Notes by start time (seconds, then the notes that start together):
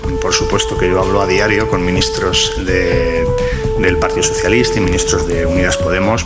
0.00 A4
2.66 B4
3.54 A4
5.31 C#5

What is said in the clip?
por supuesto, que yo hablo a diario con ministros del Partido Socialista y ministros de Unidas Podemos